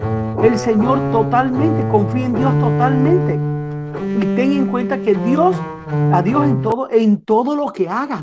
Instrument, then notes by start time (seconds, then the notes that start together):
double bass
0.00 A2
0.41 B2
0.82 C#3
1.55 A2
2.37 D3
3.97 G3
5.15 F3
5.53 D#3
5.90 D3
6.30 C3